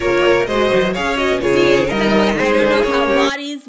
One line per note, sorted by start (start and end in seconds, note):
0.00 0.47 A#3
0.00 0.46 F4
0.00 0.47 A#4
0.00 0.46 C#5
0.46 0.71 G#3
0.46 0.94 F#4
0.46 0.92 C5
0.46 0.93 D#5
0.73 0.97 F#3
0.92 1.42 C#4
0.92 1.17 G#4
0.92 1.40 C#5
0.92 1.16 F5
1.16 1.39 F#4
1.16 1.40 D#5
1.39 1.89 C#3
1.39 1.86 F4
1.39 1.88 G#4
1.39 1.88 C#5
1.88 2.35 G3
1.88 2.84 D#4
1.88 2.35 A#4
1.88 2.37 D#5
2.35 2.82 G#3
2.35 3.07 G#4
2.35 2.82 C5
2.82 3.30 A#3
2.82 3.30 C#4
2.82 3.30 C#5
3.07 3.30 G4